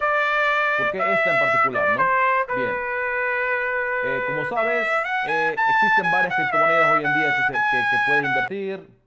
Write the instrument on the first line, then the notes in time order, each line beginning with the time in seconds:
trumpet
0.00 D5
0.98 E5
1.73 D5
1.98 C5
2.48 B4
4.55 E5
5.04 F#5
5.27 G#5
5.56 A5
6.02 G#5
6.29 F#5
6.52 E5
7.03 F#5
7.52 G#5
8.23 F#5